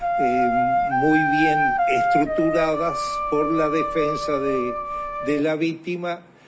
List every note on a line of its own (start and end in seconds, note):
0.00 0.90 F5
0.90 1.78 G5
1.78 2.24 F5
2.25 2.71 D#5
2.71 5.42 D5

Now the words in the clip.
eh, muy bien estructuradas por la defensa de, la víctima,